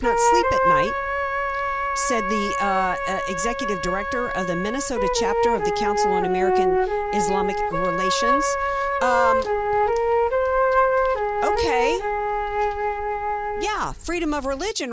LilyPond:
\new Staff \with { instrumentName = "flute" } { \time 4/4 \tempo 4 = 140 ais'4 c''4 cis''2~ | cis''1~ | cis''2.~ cis''8 b'8 | ais'4 gis'4. fis'4. |
gis'2 cis''2~ | cis''4 c''4 gis'4 ais'4 | c''2 gis'4 ais'4 | gis'1 | }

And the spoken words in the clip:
not sleep at night, said the uh, uh, executive director of the Minnesota chapter of the Council on American Islamic Relations. Um, okay. Yeah, freedom of religion,